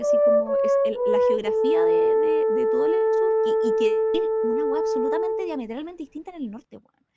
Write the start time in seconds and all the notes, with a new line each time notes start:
0.00 D5
0.46 C#5
0.94 B4
1.43 A4